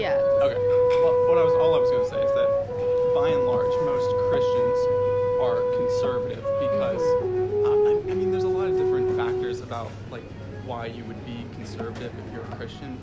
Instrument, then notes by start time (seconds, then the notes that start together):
horn
0.00 C#5
0.52 B4
2.11 C#5
2.68 B4
6.41 C#5
6.94 B4
7.21 F#4
7.48 G#4
8.03 F#4